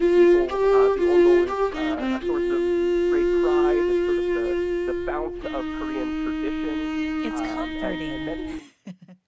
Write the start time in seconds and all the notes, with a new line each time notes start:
0.00 F4
0.49 G4
0.98 F4
1.48 G4
1.73 D#4
1.98 C4
2.21 F4
5.42 D#4